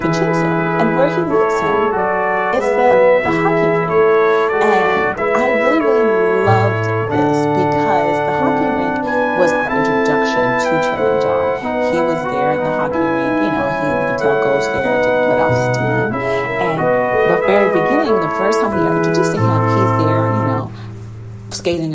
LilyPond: <<
  \new Staff \with { instrumentName = "trumpet" } { \time 4/4 \tempo 4 = 93 b'2 cis''4 d''4 | e''2 cis''4 d''4 | e''4 cis''2 fis''4~ | fis''2 gis''4 a''4~ |
a''8 g''8 fis''2. | gis''2 fis''2~ | fis''4 e''4 dis''4 e''8 dis''8 | cis''4 b'4 a'2 | }
  \new Staff \with { instrumentName = "horn" } { \time 4/4 gis'2 a'2 | b'4 gis'4 a'2 | b'4 a'2.~ | a'2 b'4 a'4 |
b'4 c''4 b'2~ | b'4 cis''2 b'4~ | b'8 a'8 gis'8 ais'8 b'2 | a'4 gis'4 e'2 | }
  \new Staff \with { instrumentName = "trombone" } { \time 4/4 e'2. fis'4 | b4 e'2 fis'4 | e'2. d'4~ | d'2. e'4~ |
e'2 dis'8 e'8 fis'8 dis'8 | e'2. dis'4~ | dis'4 e'4 fis'4 gis'8 fis'8 | e'2 c'2 | }
  \new Staff \with { instrumentName = "tuba" } { \time 4/4 e2 a8 gis8 fis4 | gis8 fis8 e4 a4 gis8 fis8 | gis4 a4 a,4 d4 | d'4 c'4 b4 c'4 |
b4 a4 b2 | e'8 dis'8 cis'8 b8 a4 b4 | b,4 cis'4 b8 a8 gis4 | a4 e4 a,2 | }
>>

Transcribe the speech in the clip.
Vincenzo. And where he meets him it's the the hockey rink and i really really loved this because the hockey rink was our introduction to chairman John. he was there in the hockey rink you know he you can tell goes there to let off steam and the very beginning the first time we are introduced to him he's there you know skating